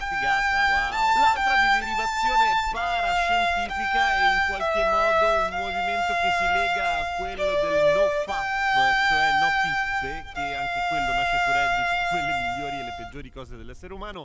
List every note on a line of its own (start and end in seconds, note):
0.00 0.91 G5
0.91 1.36 A5
1.36 1.81 G5
1.81 2.73 A5
2.76 3.68 F5
3.68 4.59 G5
4.59 5.50 E5
5.50 7.35 F5
7.38 8.27 D5
8.27 10.34 G5
10.34 13.11 F5